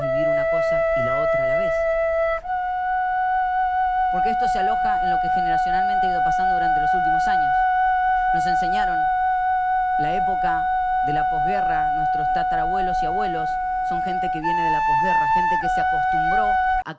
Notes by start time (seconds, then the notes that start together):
0.00 E5
2.42 F#5
14.42 A5
15.62 F#5